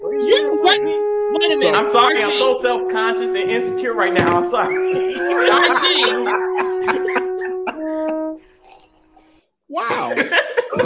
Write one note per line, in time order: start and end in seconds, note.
0.00 2.58 G#4
2.59 3.88 F#4
3.89 4.53 F4
4.54 5.15 F#4
5.15 5.79 F4
5.81 7.73 F#4
7.73 8.38 D#4